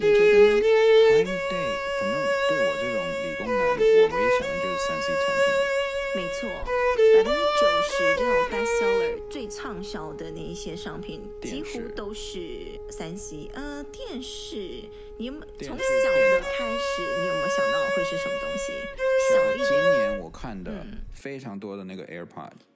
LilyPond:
\new Staff \with { instrumentName = "violin" } { \time 4/4 \tempo 4 = 95 gis'4 a'4 cis''2~ | cis''4. b'8 a'8 b'8 cis''4~ | cis''2~ cis''8 b'8 a'8 d''8~ | d''8 cis''8 b'8 ais'4 gis'4.~ |
gis'1~ | gis'1~ | gis'4 c''4 cis''2~ | cis''2 c''4 cis''4 | }